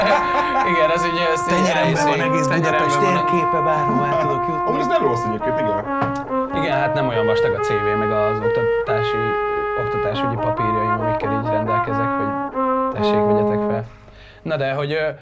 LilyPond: \new Staff \with { instrumentName = "trombone" } { \time 4/4 \tempo 4 = 139 f'1 | dis'8 d'8 c'4 f'2~ | f'1~ | f'8 dis'4 cis'4 c'8 cis'8 dis'8~ |
dis'8 ais'4 gis'2 ais'8~ | ais'8 gis'2. cis'8 | dis'8 f'4 dis'8 cis'8 dis'8 f'8 cis'8~ | cis'4 c'4 gis2 | }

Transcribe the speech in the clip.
Igen, ez ugye ezt így Tenyeremben van egész Budapest térképe, bárhova el tudok jutni. Amúgy ez nem rossz egyébként, igen. Igen, hát nem olyan vastag a CV, meg az oktatási, oktatásügyi papírjaim, amikkel így rendelkezek, hogy tessék, vegyetek fel. Na de, hogy